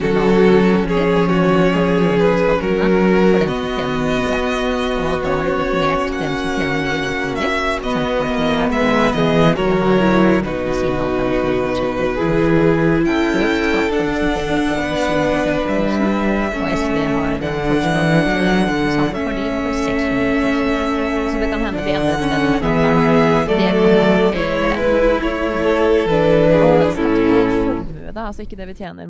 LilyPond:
<<
  \new Staff \with { instrumentName = "violin" } { \time 4/4 \tempo 4 = 69 a'4 cis''4. b'8 ais'4 | dis''2 cis''4 fis''4~ | fis''8 e''8 dis''4 e''8 dis''8 cis''4 | b'2. g''4 |
fis''2 e''2 | fis''2 e''2~ | e''4 fis''4 e''4 d''4 | cis''8 b'8 cis''4 b'4 a'4 | }
  \new Staff \with { instrumentName = "violin" } { \time 4/4 fis'4 gis'8 fis'8 gis'4 fis'4~ | fis'1~ | fis'2 b'8 gis'8 ais'4 | fis'2 gis'4 a'4~ |
a'4 b'2 a'4~ | a'1~ | a'2 gis'4 a'4 | e'4. a'4 gis'8 e'4 | }
  \new Staff \with { instrumentName = "viola" } { \time 4/4 cis'1 | b2 cis'2~ | cis'4 b2 fis'8 e'8 | dis'2 e'2 |
d'2. cis'4 | d'2 cis'2~ | cis'4 d'8 cis'8 b4 a4 | e'2 d'4 cis'4 | }
  \new Staff \with { instrumentName = "cello" } { \time 4/4 fis4 f2 fis4 | b2. ais4~ | ais4 b8 ais8 gis8 e8 fis4 | b,2 e4 cis'4 |
d'4 b4 g4 a4 | d8 e8 fis8 d8 a2~ | a4 d4 e4 fis4 | gis4 a4 e4 a,4 | }
>>